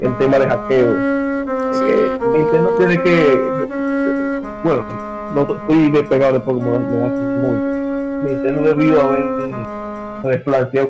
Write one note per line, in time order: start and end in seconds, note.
0.03 0.74 G#3
0.74 1.46 C#4
1.46 2.19 C4
2.19 2.92 A#3
2.94 3.68 C4
3.68 4.41 C#4
4.42 6.57 G#3
6.57 8.75 C#4
8.75 9.48 C4
9.50 10.23 G#3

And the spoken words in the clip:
en tema de hackeo Es Sí. que Nintendo tiene que bueno no estoy despegado de Pokémon me hace mucho Nintendo debió haber replanteado